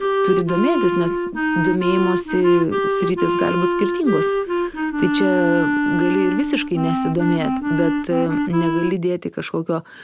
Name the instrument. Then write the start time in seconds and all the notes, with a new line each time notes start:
clarinet
0.00 G4
0.44 F4
1.33 D#4
1.77 F4
2.25 D#4
2.42 F4
2.68 G4
3.14 F4
4.03 G4
4.46 F4
4.73 D#4
4.91 D4
6.72 C4
7.16 D4
7.38 C4
7.60 D4
8.07 C4
8.26 D4
8.49 E4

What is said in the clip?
turi domėtis, nes domėjimosi sritis gali būti skirtingos tai čia gali ir visiškai nesidomėt bet e, negali dėti kažkokio